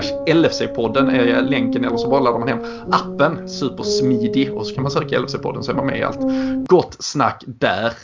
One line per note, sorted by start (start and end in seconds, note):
0.00 0.95 C#4
0.95 1.90 C4
1.90 2.85 A#3
2.86 3.80 F#3
3.80 4.75 G#3
4.77 5.72 C#3
5.73 6.17 C#4
6.17 6.65 C4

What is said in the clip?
LFC-podden är länken eller så bara laddar man hem appen supersmidig och så kan man söka LFC-podden så är man med i allt gott snack där.